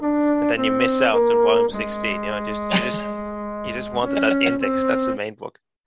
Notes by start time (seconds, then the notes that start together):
0.00 D4
0.56 C4
1.11 A#3
1.72 G#3
4.01 C#4
4.59 C4